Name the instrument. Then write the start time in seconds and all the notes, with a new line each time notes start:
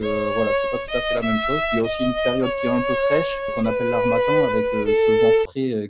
violin
0.02 C#5
0.88 D#5
1.22 E5
1.83 D#5
2.42 C#5
3.64 B4
4.85 A4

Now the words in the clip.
euh, voilà, c'est pas tout à fait la même chose. Puis il y a aussi une période qui est un peu fraîche, qu'on appelle l'armatan, avec euh, ce vent frais